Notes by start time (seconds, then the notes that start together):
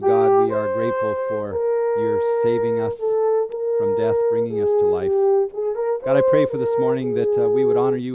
0.01 G4
0.49 C5
1.51 A#4
2.99 A4
3.50 A#4
4.50 G#4
4.98 G4
5.52 G#4
5.75 A#4
6.02 C5
6.49 A#4
7.00 G#4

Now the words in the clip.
God, we are grateful for your saving us from death, bringing us to life. God, I pray for this morning that uh, we would honor you